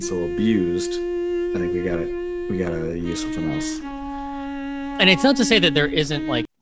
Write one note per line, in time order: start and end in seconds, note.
0.01 3.04 F4
3.04 3.80 D#4
3.81 6.09 C#4
6.09 6.45 D#4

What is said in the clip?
so abused, I think we gotta we gotta use something else. and it's not to say that there isn't like